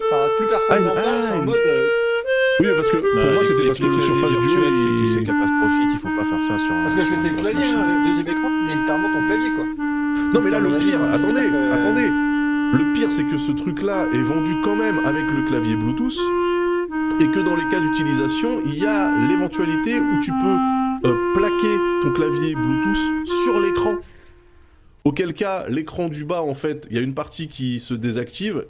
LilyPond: \new Staff \with { instrumentName = "clarinet" } { \time 4/4 \tempo 4 = 80 a'2 ais'4 c''8 ais'16 a'16 | g'4 f'2 d'4 | dis'2 d'4 dis'4~ | dis'4 d'2.~ |
d'2~ d'8 dis'4.~ | dis'4. f'4 dis'4.~ | dis'4 d'4 dis'8 d'8 c'4 | f'2 dis'4 f'4 | }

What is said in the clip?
Enfin, plus personne Ah, n'en parle, ah, c'est en mode. euh, Oui, mais parce que pour moi, c'était parce que le claviers surface duo, il... c'est catastrophique. Il faut pas faire ça sur. un- Parce que c'était le clavier, hein. machine. le deuxième écran, c'était littéralement ton clavier quoi. Non mais là le pire, attendez, que- attendez. Le pire c'est que ce truc-là est vendu quand même avec le clavier Bluetooth et que dans les cas d'utilisation, il y a l'éventualité où tu peux euh, plaquer ton clavier Bluetooth sur l'écran. Auquel cas, l'écran du bas, en fait, il y a une partie qui se désactive